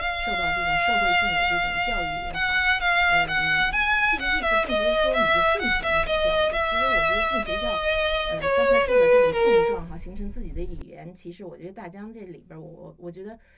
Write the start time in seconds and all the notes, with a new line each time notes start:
0.00 F5
2.33 F#5
2.80 F5
3.27 F#5
3.72 G#5
4.19 F#5
4.42 E5
4.68 D#5
5.13 E5
5.59 F#5
5.82 E5
6.06 D#5
6.52 E5
7.45 D#5
8.41 C#5
8.87 B4
9.32 A#4